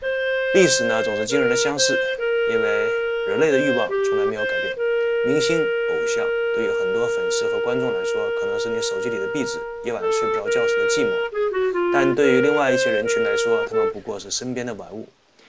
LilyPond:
\new Staff \with { instrumentName = "clarinet" } { \time 4/4 \tempo 4 = 138 c''2. ais'4 | c''4 ais'2. | c''4 g'4 c''4 ais'4~ | ais'1~ |
ais'1~ | ais'2. a'4 | ais'2 gis'8 fis'8 f'4 | ais'4 c''4 ais'4. a'8 | }